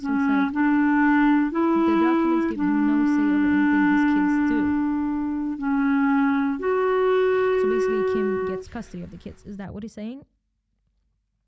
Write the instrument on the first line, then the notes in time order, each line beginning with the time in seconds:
clarinet
0.00 C#4
0.52 D4
1.51 E4
2.55 D4
5.57 C#4
6.59 F#4